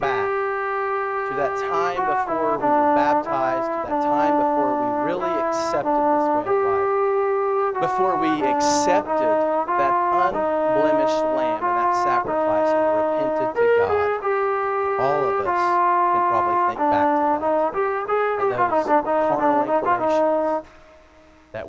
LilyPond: \new Staff \with { instrumentName = "trombone" } { \time 4/4 \tempo 4 = 93 g'2. fis'8 e'8 | d'4 e'4 d'2 | e'4 d'4 g'2 | fis'4 d'4 dis'4 f'4 |
dis'2 f'4 dis'4~ | dis'4 ais'8 gis'8 g'2 | f'2 d'4 dis'8 g'8 | gis'8 g'16 f'16 dis'16 d'16 dis'8 d'8 dis'16 f'16 dis'4 | }